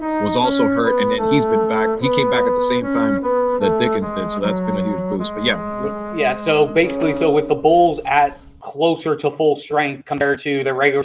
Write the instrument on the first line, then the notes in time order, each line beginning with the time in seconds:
bassoon
0.00 D#4
0.42 C#4
0.83 B3
1.17 A3
2.01 B3
2.81 C#4
3.21 B3
3.59 A3
4.00 G#3
4.42 F#3
5.17 G#3
6.81 C#3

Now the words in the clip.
was also hurt, and then he's been back. He came back at the same time that Dickens did, so that's been a huge boost. But yeah, Yeah. So basically, so with the Bulls at closer to full strength compared to the regular